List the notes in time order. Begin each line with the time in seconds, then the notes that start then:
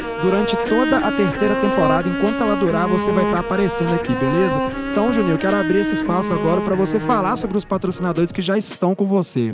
0.00 A#3
0.67 D#4
1.01 C#4
1.35 C4
2.00 C#4
2.69 G#3
3.37 A#3
4.05 C4
4.71 C#4
5.39 D#4
6.05 G#3
6.73 D#3